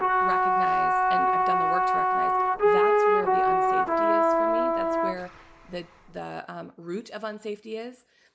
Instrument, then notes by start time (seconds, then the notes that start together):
trombone
0.00 F#4
2.59 G#4
3.25 F#4
3.87 E4